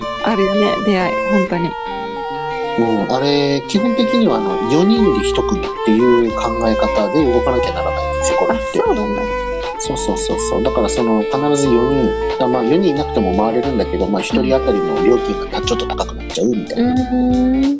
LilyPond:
\new Staff \with { instrumentName = "violin" } { \time 4/4 \tempo 4 = 120 d''2 c''4 ais'4~ | ais'2.~ ais'8 c''8~ | c''8 g'2. a'8 | b'8 c''2 b'4 c''8~ |
c''4. b'2 a'8~ | a'1~ | a'1~ | a'4 g'2 fis'4 | }